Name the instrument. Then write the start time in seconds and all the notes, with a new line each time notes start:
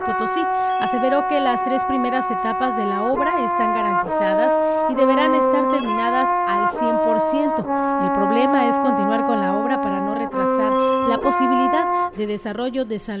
trombone
0.00 F#4
3.16 F4
4.05 D#4
4.94 C4
5.84 F4
6.74 D#4
7.63 C#4
10.31 C4
11.22 F4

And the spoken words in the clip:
Potosí. Aseveró que las tres primeras etapas de la obra están garantizadas y deberán estar terminadas al 100%. El problema es continuar con la obra para no retrasar la posibilidad de desarrollo de San